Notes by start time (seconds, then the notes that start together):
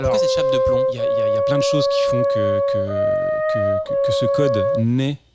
0.00 C5
0.96 C#5
2.87 D#5
3.85 C#5